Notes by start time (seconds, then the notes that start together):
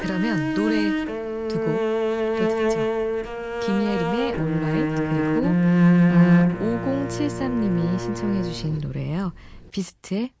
0.00 D#4
1.07 A3
3.24 A#3
4.36 D#3
5.42 F3
6.52 A#2